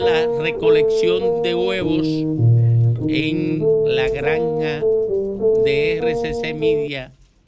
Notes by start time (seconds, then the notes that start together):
0.00 A#3
0.62 A3
1.19 A#3
1.81 D#3
2.37 A#2
3.00 D#3
3.59 A3
4.20 A#3
4.79 A3
5.08 G3
5.39 A3
5.99 A#3
6.59 A3